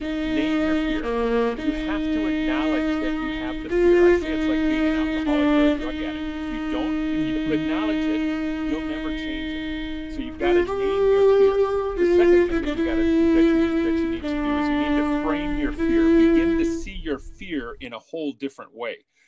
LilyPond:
\new Staff \with { instrumentName = "viola" } { \time 4/4 \tempo 4 = 114 dis'2 ais4 dis'4~ | dis'2. f'4 | dis'2 d'4 dis'4~ | dis'1~ |
dis'2.~ dis'8. f'16~ | f'16 g'2~ g'8 f'4 e'16 | d'16 e'2~ e'8. d'4~ | d'2 e'2 | }